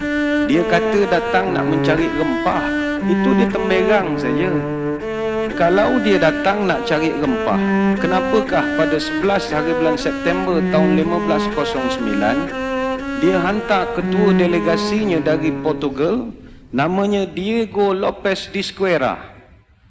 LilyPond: \new Staff \with { instrumentName = "cello" } { \time 4/4 \tempo 4 = 120 d'4 a4 ais4 cis4 | e'4 d'4 g4 a4 | d2 a4 d'4~ | d'4 ais4. a8 g4 |
c'4 d'4 dis'8 ais8 b4 | cis'4 fis4 gis4 ais8 c'8 | cis'4 c'4 cis'4 ais4 | fis4 gis4 cis2 | }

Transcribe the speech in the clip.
Dia kata datang nak mencari rempah itu dia temberang saja. Kalau dia datang nak cari rempah, kenapakah pada 11 hari bulan September tahun 1509, dia hantar ketua delegasinya dari Portugal, namanya Diego Lopes de Esquera.